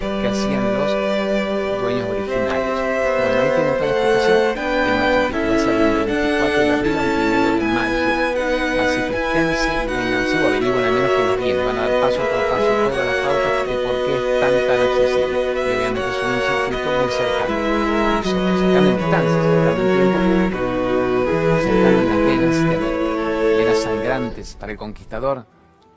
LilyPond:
<<
  \new Staff \with { instrumentName = "violin" } { \time 4/4 \tempo 4 = 79 d''2. e''4~ | e''4 fis''4 g''4 e''4 | fis''4 a''4 gis''4 fis''4 | gis''4 fis''4 e''4 dis''4 |
e''4 fis''8 e''8 dis''2~ | dis''8 e''8 fis''4 dis''4 e''4 | dis''4 cis''2 b'4~ | b'2 cis''2 | }
  \new Staff \with { instrumentName = "violin" } { \time 4/4 b'2. c''4~ | c''2 b'4 a'4~ | a'2 b'2~ | b'2 cis''4 b'4~ |
b'4 cis''4 b'2~ | b'4 cis''4 b'4. ais'8 | b'2 ais'4 fis'4 | gis'8 a'8 b'4. a'4. | }
  \new Staff \with { instrumentName = "viola" } { \time 4/4 g'1~ | g'4 a'4 d'4 e'4 | d'4 e'2 dis'4 | e'4 fis'2. |
gis'4 fis'2.~ | fis'2. e'4 | fis'4 gis'4 fis'8 e'8 dis'4 | e'1 | }
  \new Staff \with { instrumentName = "cello" } { \time 4/4 g2. c'4 | b4 a4 b4 cis'4 | d'4 cis'4 b2 | e'4 dis'4 ais4 b4 |
ais8 gis8 ais4 b2~ | b4 ais4 b8 ais8 gis4 | fis4 e4 fis4 b,4 | e8 fis8 gis8 e8 a2 | }
>>